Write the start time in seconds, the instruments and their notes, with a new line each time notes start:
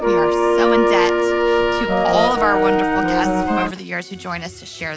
0.00 bassoon A#3, clarinet F4, oboe A#4, flute D5
1.85 bassoon F#3, clarinet A#3, flute D#5
2.07 bassoon F3
2.29 bassoon D#3, clarinet D#4, flute F#5
3.02 bassoon F3
3.23 bassoon F#3
3.46 bassoon G#3, oboe C5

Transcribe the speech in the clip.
We are so in debt to all of our wonderful guests from over the years who join us to share